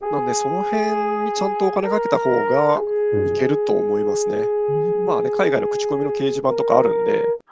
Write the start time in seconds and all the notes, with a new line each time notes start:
0.01 G#4
1.83 A#4
2.77 G#4
6.47 A#4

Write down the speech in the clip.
なんで、その辺にちゃんとお金かけた方がうんいけると思いますね。まあね、海外の口コミの掲示板とかあるんで、